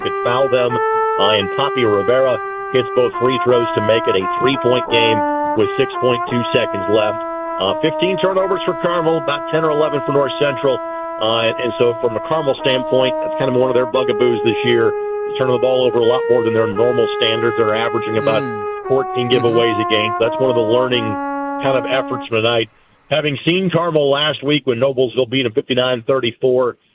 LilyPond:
\new Staff \with { instrumentName = "trombone" } { \time 4/4 \tempo 4 = 86 g'4 a'4 g'2~ | g'8 f'8 e'4 f'8 e'8 d'4 | g'8 f'8 e'2 dis'4 | e'1~ |
e'2 dis'2 | gis'2. ais'4 | gis'2. fis'4 | f'4 dis'4 cis'2 | }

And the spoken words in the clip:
could foul them. Uh, and Poppy Rivera hits both free throws to make it a three point game with 6.2 seconds left. Uh, 15 turnovers for Carmel, about 10 or 11 for North Central. Uh, and, and so, from a Carmel standpoint, that's kind of one of their bugaboos this year turning the ball over a lot more than their normal standards. They're averaging about mm. 14 mm-hmm. giveaways mm-hmm. a game. So that's one of the learning kind of efforts tonight. Having seen Carmel last week when Noblesville beat them 59 34,